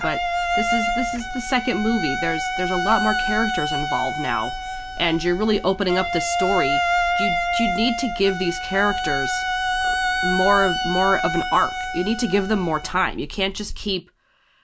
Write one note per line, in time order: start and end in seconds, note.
0.00 1.18 F5
1.19 5.87 F#5
5.87 8.22 F5
8.22 12.93 F#5